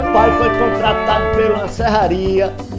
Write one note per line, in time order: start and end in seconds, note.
0.00 0.82 D4
0.00 0.42 F4
0.00 0.79 D5
0.00 0.40 F5
0.45 0.82 G4
0.45 1.65 E5
0.79 1.62 A3
0.79 1.62 A4
0.79 1.59 C#5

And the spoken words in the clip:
pai foi contratado pela serraria